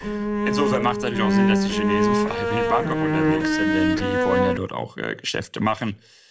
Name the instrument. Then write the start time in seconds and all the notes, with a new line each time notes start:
cello
0.03 G#3
1.13 G3
1.71 G#3
2.28 A#3
2.84 D#3
3.40 D#4
3.99 B3